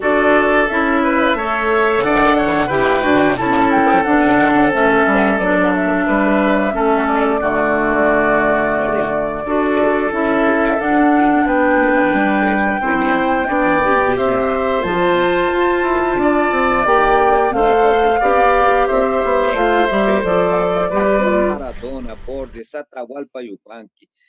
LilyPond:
<<
  \new Staff \with { instrumentName = "flute" } { \time 4/4 \tempo 4 = 89 d''4 e''2 fis''4 | g''4 a''8 g''8 fis''4 e''4 | d''8 e''2 d''4.~ | d''2. e''4 |
fis''4 g''2.~ | g''4 e''4 a''2~ | a''4 g''4 f''2 | e''4 f''8 e''8 d''2 | }
  \new Staff \with { instrumentName = "oboe" } { \time 4/4 a'4. b'8 cis''4 d''8 cis''8 | b'4 a'2.~ | a'4 b'4 a'4 fis'4~ | fis'2 a'2~ |
a'4 b'2 c''4 | d''4 c''2. | d''2 c''4 d''4 | c''2. b'4 | }
  \new Staff \with { instrumentName = "clarinet" } { \time 4/4 fis'4 e'4 a'2 | g'8 fis'8 e'4 d'4 cis'4 | d'2 cis'4 a4~ | a2 fis'4 e'4 |
d'2. e'4 | d'8 g'4. f'2~ | f'4 g'4 a'4 g'4~ | g'4 f'8 g'8 a'4 g'8 f'8 | }
  \new Staff \with { instrumentName = "bassoon" } { \time 4/4 d'4 cis'4 a4 d'4 | e'8 d'8 cis'4 d'4 a8 g8 | fis4 g4 a4 d4~ | d2 d'4 cis'4 |
d'4 b4 g4 c'4 | b4 c'4 f4 f'8 e'8 | d'8 c'8 ais4 a4 b4 | c'8 b8 a8 g8 f4 g4 | }
>>